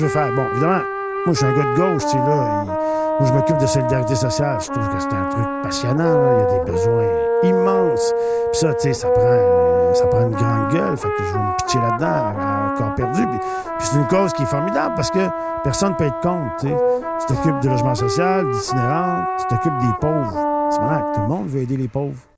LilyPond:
\new Staff \with { instrumentName = "trombone" } { \time 4/4 \tempo 4 = 90 g'2 gis'4 d'4 | dis'2. cis'4~ | cis'4 b4 ais2~ | ais4. b2 cis'8~ |
cis'8 gis'8 fis'8 f'8 dis'8 cis'4 fis'8~ | fis'8 e'2.~ e'8~ | e'4 b8 e'8 cis'8 d'8 g'4 | fis'2 e'8 d'4. | }